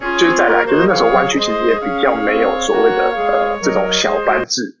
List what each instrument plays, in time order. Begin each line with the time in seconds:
0.00 bassoon C#4, clarinet F4, oboe G#4, flute C#5
0.25 bassoon C4
0.46 bassoon A#3, oboe A#4
0.65 clarinet F#4, oboe C5, flute D#5
0.88 bassoon F3, clarinet G#4, oboe C#5, flute F5
1.13 bassoon F#3
1.34 bassoon G#3, oboe C5, flute D#5
1.81 bassoon C#4, oboe C#5, flute F5
2.24 bassoon C4
2.69 bassoon A#3, clarinet F#4, flute F#5
3.10 clarinet G#4, flute F5
3.17 bassoon G#3
3.59 bassoon F#3, clarinet A#4, flute D#5
4.03 bassoon G#3, clarinet G#4, oboe C5
4.25 clarinet F#4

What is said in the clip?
就是再来，就是那时候湾区其实也比较没有所谓的呃这种小班制